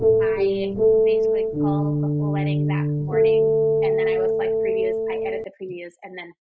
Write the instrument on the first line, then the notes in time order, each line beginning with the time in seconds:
tuba
0.00 A3
0.36 G3
0.77 A3
1.53 D3
3.11 A3